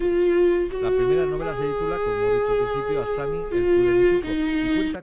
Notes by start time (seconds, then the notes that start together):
0.00 F4
0.71 F#4
1.40 G#4
3.51 F4
4.23 D#4